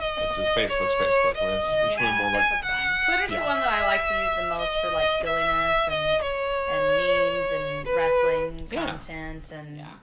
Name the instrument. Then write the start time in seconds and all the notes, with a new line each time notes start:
violin
0.00 D#5
0.69 C#5
1.34 D#5
1.97 G#5
2.62 F#5
3.30 E5
4.58 D#5
5.25 E5
5.89 D#5
6.21 C#5
7.85 B4